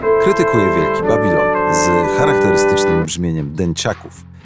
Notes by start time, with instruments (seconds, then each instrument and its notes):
0.00 tuba A3, trombone E4, horn A4, trumpet C5
0.54 tuba G3
1.01 tuba F#3, trombone D4, trumpet D5
1.54 trumpet C5
2.02 tuba G3, horn G4, trumpet B4